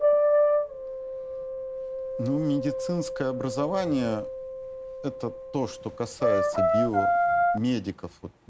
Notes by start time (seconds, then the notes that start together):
0.00 D5
0.68 C5
6.20 D5
6.55 E5
6.92 F5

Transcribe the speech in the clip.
Ну, медицинское образование– это то, что касается биомедиков, вот,